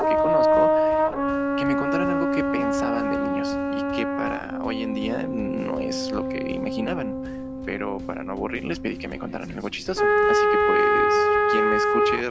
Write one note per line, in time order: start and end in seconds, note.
0.00 1.11 D#4
1.11 4.43 C#4
4.43 9.96 C4
9.96 12.19 G#4